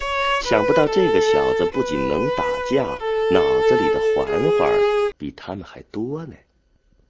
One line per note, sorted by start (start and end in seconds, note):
0.00 0.43 C#5
0.44 0.86 B4
0.86 1.72 A4
1.72 2.99 B4
2.99 4.26 A4
4.26 5.12 G#4